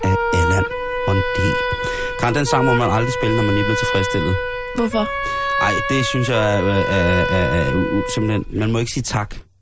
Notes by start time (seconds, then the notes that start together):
0.00 A#4
0.69 B4
2.45 A#4
2.81 B4
4.91 C#5
6.32 B4